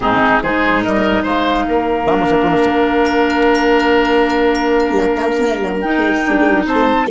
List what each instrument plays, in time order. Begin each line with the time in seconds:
0.00 bassoon G#2, clarinet C4, oboe D#4, flute G#4
0.42 bassoon G#3, clarinet D#4, oboe G#4, flute C5
0.83 bassoon G3, oboe A#4, flute D#5
1.22 bassoon G#3, oboe C5, flute F5
1.68 bassoon A#3, oboe A#4
2.07 clarinet D4
5.80 clarinet D#4, bassoon D#4, flute G5
6.26 bassoon D4
6.65 bassoon C4, oboe C5, flute A5